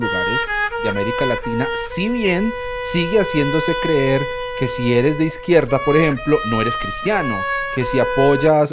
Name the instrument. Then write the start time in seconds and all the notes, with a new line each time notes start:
oboe
0.00 A#4
0.46 G#4
0.70 A#4
0.93 B4
1.42 A#4
1.89 B4
5.67 C#5
6.15 D#5
7.09 C#5
7.79 B4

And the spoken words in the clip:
lugares de América Latina, si bien sigue haciéndose creer que si eres de izquierda, por ejemplo, no eres cristiano, que si apoyas